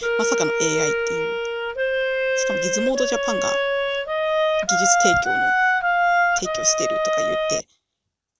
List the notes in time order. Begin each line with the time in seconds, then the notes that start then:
0.01 A#4
1.75 C5
2.93 C#5
4.06 D#5
4.67 F5
5.24 F#5
5.81 F5
6.43 D#5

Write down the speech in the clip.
まさかの AI っていう。しかもギズモードジャパンが技術提供の、提供してるとか言って、